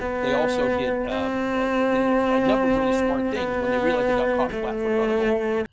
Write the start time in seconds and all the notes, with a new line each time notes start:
0.00 B3
1.10 C4
3.36 B3
4.51 A3